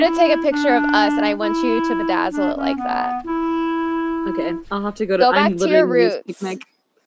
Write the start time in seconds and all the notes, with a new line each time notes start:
0.00 E4
0.48 D4
1.38 E4
2.30 D4
2.54 C#4
2.76 B3
3.23 E4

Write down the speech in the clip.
to take a picture of us and I want you to bedazzle it like that. Okay, I'll have to go to. Go I'm back to your roots.